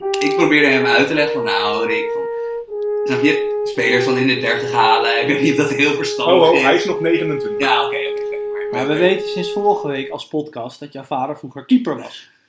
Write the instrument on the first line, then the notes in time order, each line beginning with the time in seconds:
horn
0.00 G4
0.55 G#4
1.10 A#4
2.68 G#4
3.74 G4
4.31 G#4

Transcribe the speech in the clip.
ik probeerde hem uit te leggen van, nou Rick, van, snap je, spelers van in de 30 halen. Ik weet niet of dat heel verstandig Oh, oh, is. hij is nog 29. Ja, oké, oké. maar, Maar we weten sinds vorige week als podcast dat jouw vader vroeger keeper was.